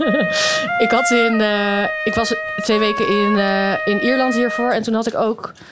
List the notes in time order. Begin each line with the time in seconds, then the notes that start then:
0.00 D#5
0.66 F5
1.33 D#5
2.69 C#5
3.36 D#5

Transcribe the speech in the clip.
ik had in... eh, ik was twee weken in, eh, in Ierland hiervoor. En toen had ik ook